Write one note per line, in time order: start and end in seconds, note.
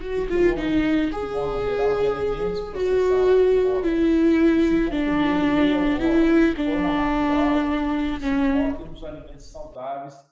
0.00 0.27 F#4
0.29 0.56 F4
0.56 1.11 D#4
1.12 2.74 G#4
2.74 3.83 F#4
3.83 4.91 E4
4.91 6.00 D4
6.00 6.54 E4
6.56 8.20 D4
8.20 8.75 C#4